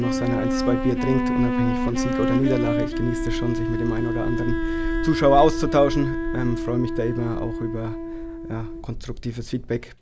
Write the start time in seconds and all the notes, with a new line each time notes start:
0.00 C4
0.97 B3
1.94 C4
2.44 D4
2.91 E4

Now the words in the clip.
noch seine 1, 2 Bier trinkt, unabhängig von Sieg oder Niederlage. Ich genieße es schon, sich mit dem einen oder anderen Zuschauer auszutauschen. Ähm, Freue mich da immer auch über ja, konstruktives Feedback.